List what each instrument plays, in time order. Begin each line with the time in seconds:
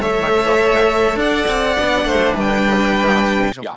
0.00 cello A3, viola A4, violin C#5 E5
1.15 cello D4, violin D5 F#5
1.47 cello C4
1.76 cello B3, viola D4
2.04 cello A3, violin C5
2.34 cello G3, violin B4
2.40 violin G5